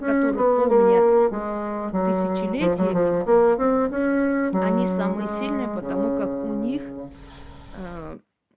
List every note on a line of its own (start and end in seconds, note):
0.00 0.32 C#4
0.36 0.68 B3
0.68 1.30 A#3
1.30 1.92 G#3
1.92 2.56 F#3
2.60 2.76 F3
2.77 2.93 F#3
2.93 3.25 F3
3.25 3.57 A#3
3.57 3.89 C4
3.90 4.52 C#4
4.52 5.16 F#3
5.16 5.80 G#3
5.80 7.09 C#3